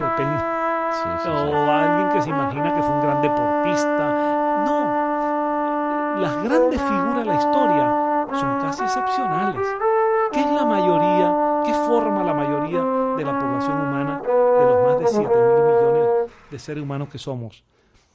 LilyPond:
\new Staff \with { instrumentName = "trombone" } { \time 4/4 \tempo 4 = 118 e'2. d'4~ | d'8 cis'8 d'2.~ | d'1~ | d'8. b8 cis'4 d'4.~ d'16~ |
d'16 cis'4 fis'4. g'8 a'8.~ | a'16 d'2.~ d'8.~ | d'4 c'4 cis'2 | b4. ais16 gis16 ais2 | }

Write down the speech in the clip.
Depende. o alguien que se imagina que fue un gran deportista. No, las grandes figuras de la historia son casi excepcionales. ¿Qué es la mayoría? ¿Qué forma la mayoría de la población humana de los más de 7 mil millones de seres humanos que somos?